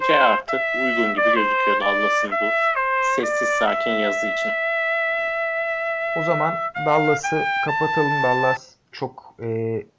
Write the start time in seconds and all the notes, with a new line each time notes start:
0.00 C5
0.47 E5
1.16 D5
1.36 C5
1.80 D5
2.30 E5
2.75 C5
3.22 D5
3.66 E5
6.74 F5
7.22 G5
7.68 A5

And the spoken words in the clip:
C artı uygun gibi gözüküyor Dallas'ın bu sessiz sakin yazı için. O zaman Dallas'ı kapatalım. Dallas çok e,